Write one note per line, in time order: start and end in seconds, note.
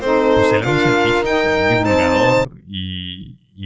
0.00 0.62 C4
0.00 0.62 D#4
0.00 0.63 A4
0.00 0.61 C5
0.62 1.22 D4
0.62 1.23 F4
0.62 1.85 A#4
0.62 1.23 F5
1.22 1.83 D#4
1.22 2.45 D#4
1.22 1.84 G5
1.84 2.45 C4
1.84 2.45 C5
1.84 2.45 A5